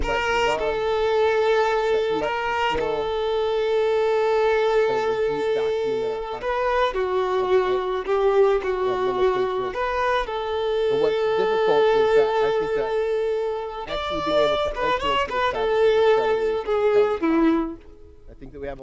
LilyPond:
\new Staff \with { instrumentName = "violin" } { \time 4/4 \tempo 4 = 108 ais'4 a'2. | ais'4 a'2.~ | a'2.~ a'8 b'8~ | b'8 fis'2 g'4 fis'8~ |
fis'4. b'4 a'4.~ | a'1~ | a'4 d''4. b'8 cis''8 b'8 | a'2 gis'4 e'4 | }